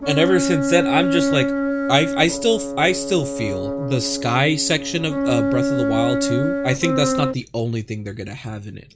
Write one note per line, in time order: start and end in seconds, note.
0.00 2.26 C#4
2.27 5.07 C#3
5.07 6.77 C#4
6.80 7.34 C4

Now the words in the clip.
And ever since then i'm just like I, I still I still feel the sky section of uh, Breath of the Wild 2. I think that's not the only thing they're gonna have in it.